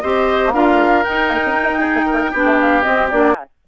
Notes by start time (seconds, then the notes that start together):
0.00 C4 G4 C5 D#5
0.53 D4 F4 A#4 F5
1.03 D#4 G5
1.79 G#4
2.05 A#4
2.31 B3 D4 G4
2.60 F5
2.82 C4 D#5
3.10 A#3 D4 D5